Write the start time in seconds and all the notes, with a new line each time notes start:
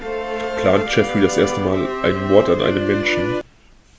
0.00 A3 A4 C5 F5
0.85 B3 G4 D5
1.71 C4 C5 E5
2.57 D4 F4 D5
3.02 B4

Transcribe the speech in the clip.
plant Jeffrey das erste Mal einen Mord an einem Menschen.